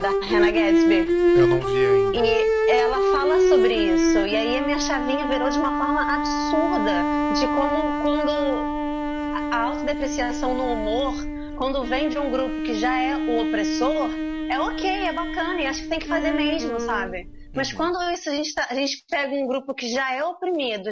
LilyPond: \new Staff \with { instrumentName = "viola" } { \time 4/4 \tempo 4 = 112 g'8 f'8 e'4 f'4 g'4 | a'4. g'8 fis'4 e'4 | d'1~ | d'1~ |
d'1~ | d'2 dis'2~ | dis'1~ | dis'2 d'4 ais4 | }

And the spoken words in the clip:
da Hannah Gadsby. Eu não vi ainda. E ela fala sobre isso. E aí a minha chavinha virou de uma forma absurda. De como quando a autodepreciação no humor, quando vem de um grupo que já é o opressor, é ok, é bacana, e acho que tem que fazer mesmo, sabe? Mas quando isso a gente, tá- a gente pega um grupo que já é oprimido,